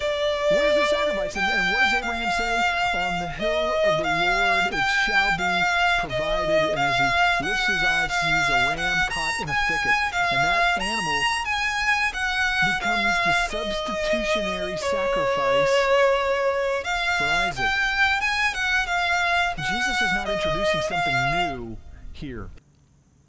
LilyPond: \new Staff \with { instrumentName = "violin" } { \time 4/4 \tempo 4 = 89 d''2 g''4 f''4~ | f''4 dis''4 f''4 g''4 | f''4 dis''4 f''4 fis''4 | f''4 fis''8 ais''8 gis''4 f''4 |
ais''4 gis''4 fis''4 f''4 | dis''2 cis''2~ | cis''4 f''4 g''4 gis''8 fis''8 | f''4 fis''4 dis''4 f''4 | }